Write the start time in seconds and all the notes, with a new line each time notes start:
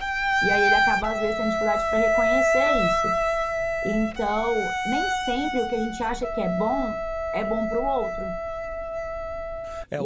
0.00 G5
1.03 E5
4.15 F#5
6.22 E5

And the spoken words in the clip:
E aí ele acaba, às vezes, tendo dificuldade para reconhecer isso. Então, nem sempre o que a gente acha que é bom é bom para o outro. É e o...